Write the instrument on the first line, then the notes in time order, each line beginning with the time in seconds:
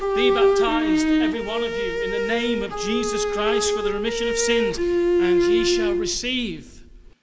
viola
0.00 G4
0.67 D#4
1.32 A#4
2.70 G#4
4.06 A#4
4.76 F4